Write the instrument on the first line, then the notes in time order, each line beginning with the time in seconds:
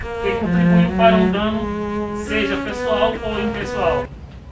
cello
0.01 A#3
0.45 F3
0.89 F#3
1.36 G#3
2.26 C#4
2.68 B3
3.16 A#3
3.63 B3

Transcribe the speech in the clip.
que contribuiu para um dano, seja pessoal ou impessoal.